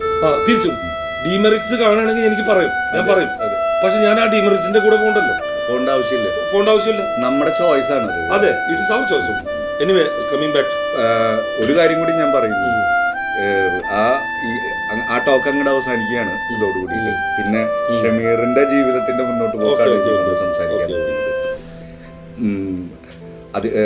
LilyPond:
\new Staff \with { instrumentName = "clarinet" } { \time 4/4 \tempo 4 = 89 a'4 e''2 fis''4~ | fis''4 e''2 fis''4 | d''2 e''2 | fis''2 d''2~ |
d''4. e''4 f''4 g''8~ | g''8 a''2.~ a''8~ | a''4 g''4 d''4 e''4~ | e''4 d''2 c''4 | }